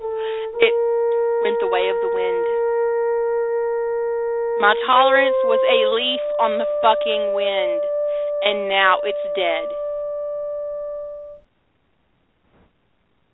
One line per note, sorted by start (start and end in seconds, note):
0.00 0.54 A4
0.54 4.90 A#4
4.92 5.97 C5
5.97 11.42 D5